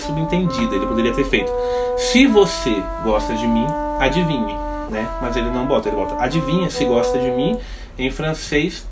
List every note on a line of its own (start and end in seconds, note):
0.00 0.42 D4
0.42 1.31 C4
1.34 2.24 B3
2.26 3.12 E4
3.12 4.91 D4
4.95 5.83 E4
5.83 6.28 D4
6.30 6.71 C4
6.71 7.60 B3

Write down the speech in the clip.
subentendida. Ele poderia ter feito: se você gosta de mim, adivinhe. Né? Mas ele não bota, ele bota adivinha se gosta de mim. Em francês,